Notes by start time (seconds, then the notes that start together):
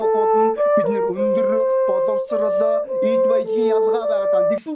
0.00 A4
0.56 D5
0.84 A#4
1.16 C5
2.29 D5
2.87 C5
3.44 A4
4.02 D5